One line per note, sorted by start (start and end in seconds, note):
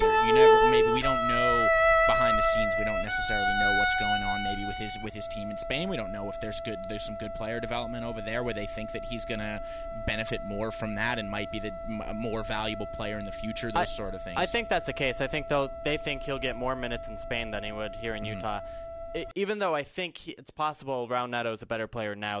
0.00 1.01 A4
1.02 3.06 E5
3.06 5.08 F#5
5.08 19.31 E5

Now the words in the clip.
There, you never maybe we don't know behind the scenes. We don't necessarily know what's going on. Maybe with his with his team in Spain, we don't know if there's good there's some good player development over there where they think that he's going to benefit more from that and might be the m- more valuable player in the future. Those I- sort of things. I think that's the case. I think they'll they think he'll get more minutes in Spain than he would here in mm-hmm. Utah. I even though I think he, it's possible Raul Neto is a better player now